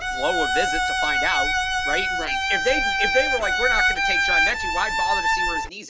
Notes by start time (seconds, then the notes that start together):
0.00 F#5
2.26 G5
3.42 F#5
3.96 G5
4.53 A5